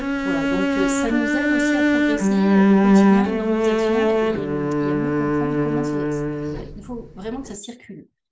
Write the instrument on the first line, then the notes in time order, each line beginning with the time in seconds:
cello
0.00 C#4
1.09 D4
2.19 G3
3.25 A3
4.35 D3